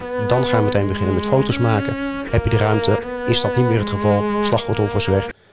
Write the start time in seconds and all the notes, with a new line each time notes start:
0.00 B3
0.75 G#3
1.50 C#4
2.28 A#3
3.02 B3
3.79 G#3
4.54 A#3